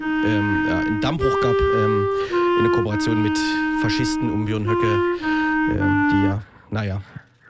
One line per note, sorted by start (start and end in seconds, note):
0.00 1.15 D#4
1.18 2.29 G4
2.29 2.86 F4
2.86 4.59 D#4
4.64 5.18 F4
5.18 5.76 D#4
5.76 6.34 D4